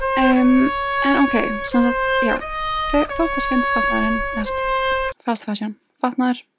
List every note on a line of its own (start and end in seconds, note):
0.00 0.34 C5
0.34 1.71 C#5
1.71 2.40 C5
2.40 3.08 D#5
3.08 4.44 C#5
4.44 5.12 C5